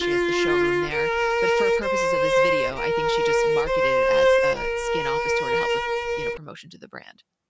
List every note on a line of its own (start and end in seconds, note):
0.00 0.89 F4
0.90 1.81 A#4
1.81 2.72 C5
2.76 3.66 A#4
3.66 4.55 C5
4.55 6.36 A#4